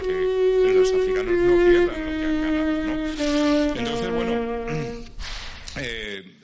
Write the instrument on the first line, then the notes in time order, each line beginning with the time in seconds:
viola
0.00 F#4
1.27 F4
1.90 D#4
3.17 D4
3.76 A#3